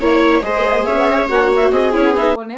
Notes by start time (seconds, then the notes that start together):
0.00 A#3 E4 C#5
0.42 G#3 G#4 C5 D#5
0.84 C#4 C#5 E5
1.28 A#3 F#4 F#5
1.56 E5
1.71 C4 G#4 D#5
1.92 C#4 E4 C#5
2.15 B3 D#4 E5